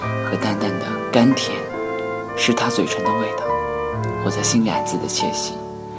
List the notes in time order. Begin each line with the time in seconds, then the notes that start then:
0.00 C4 G4 C5 D#5
0.55 G3 D5
0.88 B4
1.11 C4 C5 D#5
1.42 A#3
1.69 A3 F4 F5
2.27 A#3 A#4 D5
2.85 A3 C5 D#5
3.42 A#3 A#4 D5
3.96 G#4 C5
4.02 F3
4.28 D5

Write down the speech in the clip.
和淡淡的甘甜，是他嘴唇的味道。我在心里暗自的窃喜，